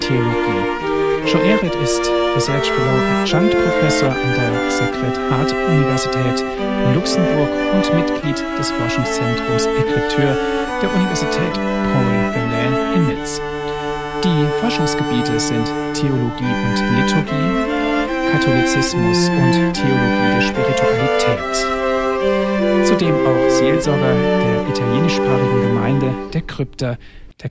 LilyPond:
<<
  \new Staff \with { instrumentName = "violin" } { \time 4/4 \tempo 4 = 73 ais'4. c''8 d''4 e''4 | f''4 g''8 f''8 e''2 | d''2 e''2 | fis''2 e''2 |
fis''1 | g''4 e''8 f''8 g''4 a''4 | g''4 f''4 e''4 d''4 | c''4 d''4 b'2 | }
  \new Staff \with { instrumentName = "violin" } { \time 4/4 f'4 g'8 a'8 ais'2 | c''4 g'2.~ | g'2 e'4 a'4~ | a'4 b'2 a'4~ |
a'1 | b'4 c''2. | b'4 c''8 d''8 e''8 c''4 b'8 | g'4 a'4 g'2 | }
  \new Staff \with { instrumentName = "viola" } { \time 4/4 d'4 dis'4 f'4 g'4 | f'8 dis'8 d'4 c'2 | b8 c'8 d'4 cis'2 | d'2. cis'4 |
d'1~ | d'4 c'8 d'8 e'4 f'8 e'8 | d'4 a'4 g'4. f'8 | e'4 d'2. | }
  \new Staff \with { instrumentName = "cello" } { \time 4/4 ais4 dis4 ais4 a8 g8 | a4 b4 c'2 | g8 a8 b4 cis'4 a4 | d'8 cis'8 b8 a8 g4 a4 |
d1 | g4 a4 c'4 f4 | g4 a8 b8 c'4 g4 | c4 fis4 g2 | }
>>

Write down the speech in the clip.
Theologie. Joeret ist Research Fellow Adjunct Professor an der Sacred Heart Universität Luxemburg und Mitglied des Forschungszentrums Écriture der Universität Paul Verlaine in Metz. Die Forschungsgebiete sind Theologie und Liturgie, Katholizismus und Theologie der Spiritualität. Zudem auch Seelsorger der italienischsprachigen Gemeinde der Krypter der